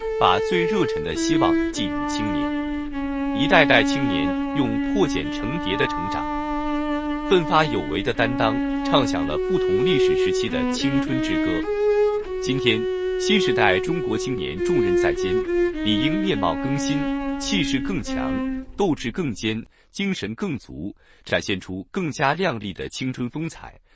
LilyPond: \new Staff \with { instrumentName = "viola" } { \time 4/4 \tempo 4 = 103 a'2 e'4 d'4~ | d'4 cis'2.~ | cis'4 d'2.~ | d'2 cis'2 |
fis'2 b8 cis'8 dis'4 | gis'4 fis'2.~ | fis'4 f'4 fis'8 f'8 dis'4 | cis'2. c'4 | }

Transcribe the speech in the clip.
把最热忱的希望寄予青年。一代代青年用破茧成蝶的成长，奋发有为的担当，唱响了不同历史时期的青春之歌。今天。新时代中国青年重任在肩，理应面貌更新，气势更强，斗志更坚，精神更足，展现出更加亮丽的青春风采，